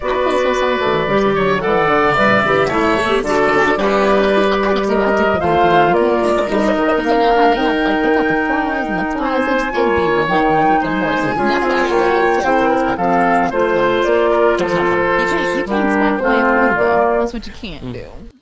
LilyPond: <<
  \new Staff \with { instrumentName = "flute" } { \time 4/4 \tempo 4 = 111 d''2. fis''4 | e''2 d''2~ | d''4 dis''4 f''4 d''4 | dis''4 f''4 g''2~ |
g''4 gis''2 g''4 | gis''2 g''2 | f''4 c''4 d''4 c''4~ | c''4 ais'4 c''4 d''4 | }
  \new Staff \with { instrumentName = "oboe" } { \time 4/4 b'2~ b'8 cis''8 d''4~ | d''4 cis''4 a'4 b'4~ | b'4 ais'4 c''4 ais'4~ | ais'1~ |
ais'4 c''4 cis''2 | c''4 gis'4 cis''4 c''8 ais'8 | a'4 c''4. ais'8 a'4~ | a'4 g'4 f'2 | }
  \new Staff \with { instrumentName = "clarinet" } { \time 4/4 fis'2 g'4 a'4 | b'8 g'8 e'8 a'16 g'16 fis'4 g'4~ | g'2 f'2 | dis'4. d'8 dis'2~ |
dis'2 f'4 dis'4~ | dis'4 f'2 e'4 | c'4 f'2.~ | f'4 d'4 c'4 ais4 | }
  \new Staff \with { instrumentName = "bassoon" } { \time 4/4 b4. a8 g8 fis8 e8 d8 | g8 e8 a4 d4 g4~ | g2 a4 ais8 gis8 | g8 dis8 ais4 dis2 |
dis'4 c'4 ais4 dis4 | gis4 cis'8 c'8 ais4 c'4 | f4 a4 ais4 f4~ | f4 g4 a4 ais4 | }
>>